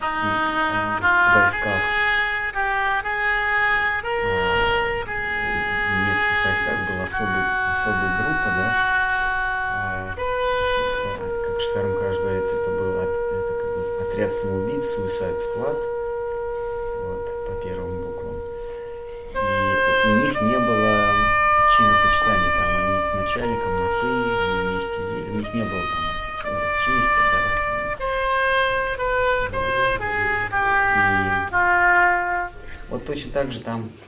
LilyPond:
\new Staff \with { instrumentName = "oboe" } { \time 4/4 \tempo 4 = 59 dis'4 f'8 gis'4 g'8 gis'4 | ais'4 gis'2 fis'4~ | fis'2 b'4 ais'4~ | ais'1~ |
ais'2. c''4 | d''2. ais'4~ | ais'4 dis''4 d''4. c''8~ | c''8 b'8 c''8 gis'8 g'4 f'4 | }